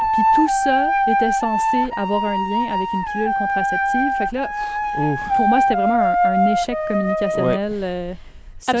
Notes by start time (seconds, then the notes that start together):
0.00 A5
0.46 G5
1.39 A5
1.90 A#5
3.05 G#5
3.26 G5
4.36 G#5
5.29 G5
5.73 F5
6.68 D#5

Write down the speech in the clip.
Puis tout ça était censé avoir un lien avec une pilule contraceptive. Fait que là, pff, pour moi, c'était vraiment un, un échec communicationnel euh, solide.